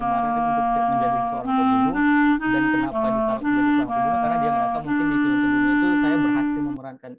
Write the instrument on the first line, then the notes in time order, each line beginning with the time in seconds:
clarinet
0.00 A#3
1.44 C4
1.93 D4
2.38 D#4
2.91 A3
3.40 D4
3.86 A#3
4.84 D4